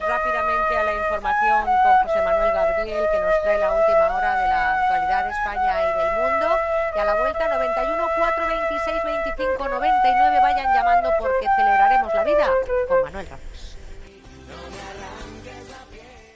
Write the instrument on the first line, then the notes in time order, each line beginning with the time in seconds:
flute
0.00 D#5
1.22 G#5
1.64 F#5
2.05 E5
2.87 D#5
3.68 E5
4.08 F#5
5.29 G#5
5.54 F#5
5.72 E5
6.91 D#5
7.33 E5
9.37 C5
9.60 C#5
9.78 F#5
10.62 G5
10.81 F5
11.01 E5
11.23 C5
11.43 G5
12.05 E5
12.24 D5
12.44 C5
12.67 B4
12.87 C5